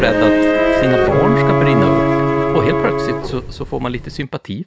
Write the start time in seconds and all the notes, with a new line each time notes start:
0.00 G#3 D#4 C5 D#5
0.54 E4
0.83 F#4
1.08 C#3 E4 G#4 C#5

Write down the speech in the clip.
rädd att sina barn ska brinna upp. Och helt plötsligt så, så, får man lite sympati